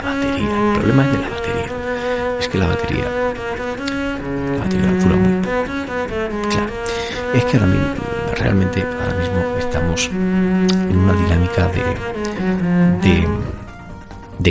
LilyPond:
\new Staff \with { instrumentName = "cello" } { \time 4/4 \tempo 4 = 143 cis'4 gis4 cis'4 ais4 | b2 ais4 b4 | ais8 b8 cis'4 cis4 fis4~ | fis4 b8 cis'8 b8 a8 gis4 |
ais4 b4 cis'4 ais4 | b1 | fis2 gis4 ais4 | b8 ais8 gis8 fis8 f4 g8 gis8 | }